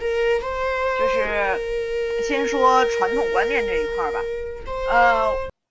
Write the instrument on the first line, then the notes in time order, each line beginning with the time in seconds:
viola
0.00 A#4
0.41 C5
1.26 A#4
4.66 C5